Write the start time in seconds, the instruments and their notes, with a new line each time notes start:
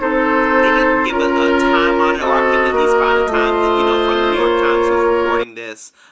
0.00 bassoon C4, clarinet D#4, oboe A4, flute C5
1.08 bassoon C#4, clarinet F4, oboe A#4, flute A#4
2.19 bassoon C4, clarinet F#4, oboe A4, flute D#5
2.71 bassoon A#3, oboe A#4
3.26 bassoon A3, clarinet F4
3.32 oboe C5
4.34 bassoon A#3, flute C#5
4.93 oboe A#4